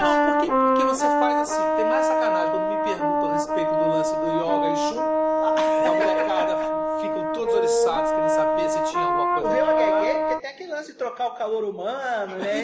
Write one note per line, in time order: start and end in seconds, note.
0.00 0.47 D4
0.49 0.98 C4
0.98 1.48 D4
1.49 2.98 D#4
2.98 3.47 D4
3.47 4.45 D#4
4.45 4.95 D4
4.95 7.42 D#4
7.42 7.92 A#3
7.95 8.93 D#4
8.93 9.42 F4
9.42 10.40 D#4